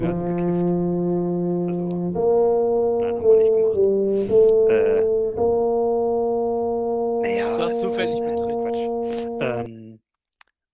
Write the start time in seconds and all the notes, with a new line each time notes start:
0.00 F3
2.14 A#3
3.21 A3
3.74 G3
4.29 A3
5.36 A#3